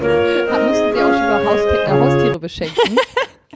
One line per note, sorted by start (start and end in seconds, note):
0.00 0.45 A#3
0.00 0.49 F4
0.00 0.70 A#4
0.00 0.46 C#5
0.45 0.92 C4
0.45 0.94 D#4
0.45 0.93 D#5
0.70 1.17 G#4
0.94 1.41 C#4
0.94 1.18 F4
0.94 1.42 F5
1.17 1.88 G#4
1.17 1.64 C#5
1.42 1.87 G#3
1.42 1.89 D#5
1.64 1.88 C5
1.87 2.34 C#3
1.87 2.34 F4
1.87 2.34 G#4
1.87 2.34 C#5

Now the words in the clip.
Ne? Mussten Sie auch schon über Hausti äh, Haustiere beschenken?